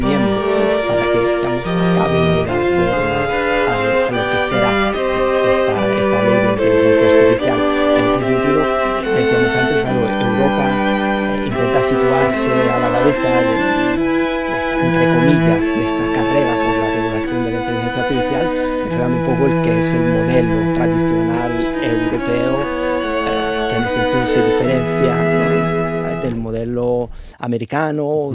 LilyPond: <<
  \new Staff \with { instrumentName = "violin" } { \time 4/4 \tempo 4 = 73 d''2 dis''4 f''4~ | f''4 g''8 f''8 dis''4 d''4 | c''4 d''4 e''4 fis''4 | g''2 e''2 |
a''4 gis''2 a''4~ | a''4 fis''2 gis''4~ | gis''1 | fis''2 e''2 | }
  \new Staff \with { instrumentName = "violin" } { \time 4/4 ais'2. c''4 | b'8 c''8 d''4 c''4 b'4 | a'4 g'2 a'4 | b'2 g'4 c''4~ |
c''4 b'2 cis''4~ | cis''4 b'2.~ | b'2. cis''4~ | cis''4 b'8 a'8 gis'2 | }
  \new Staff \with { instrumentName = "viola" } { \time 4/4 g'4 f'4 g'4 f'8 gis'8~ | gis'4 g'2. | e'4 d'4 c'2 | d'2 c'4. d'8 |
e'1~ | e'2 dis'4 e'4~ | e'1~ | e'4 dis'4 b2 | }
  \new Staff \with { instrumentName = "cello" } { \time 4/4 g8 a8 ais4 f8 e,8 d16 f,16 d8 | d'8 c'8 b8 g8 c'4 g4 | a4 b4 c'4 a4 | g2 c'8 b8 a8 b8 |
c'8 d'8 e'4 e4 a4~ | a4 b2 e4~ | e2 e'8 dis'8 cis'8 b8 | a4 b4 e2 | }
>>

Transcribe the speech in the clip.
miembros, ¿no? para que, digamos, acaben de dar forma a lo que será esta, esta ley de inteligencia artificial. En ese sentido, decíamos antes, claro, Europa eh, intenta situarse a la cabeza de, mm, de esta, entre comillas, de esta carrera por la regulación de la inteligencia artificial, reflejando un poco el que es el modelo tradicional europeo eh, que en ese sentido se diferencia del modelo americano,